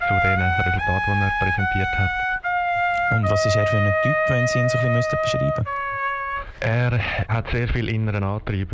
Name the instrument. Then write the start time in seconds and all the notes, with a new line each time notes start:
trumpet
0.00 F5
0.37 F#5
0.78 G#5
1.58 F#5
2.43 F5
3.22 D#5
5.65 C#5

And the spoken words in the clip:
zu den Resultaten, die er präsentiert hat. Und was ist er für ein Typ, wenn Sie ihn so ein bisschen beschreiben müssten? Er hat sehr viel inneren Antrieb.